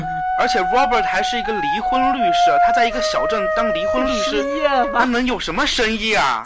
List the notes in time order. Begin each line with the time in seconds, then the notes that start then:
0.00 F#5
1.43 G#5
1.79 F#5
2.17 F5
2.88 D#5
4.34 C#5